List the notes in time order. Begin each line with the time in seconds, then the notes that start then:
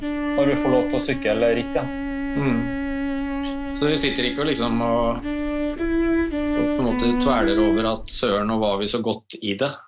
0.00 D4
1.08 C#4
5.23 D4
5.78 E4
6.31 D4
6.89 B3
7.40 E4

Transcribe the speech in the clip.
når vi får lov til å sykle ritt igjen. Mm. Så dere sitter ikke og liksom og og på en måte tveler over at søren, nå var vi så godt i det,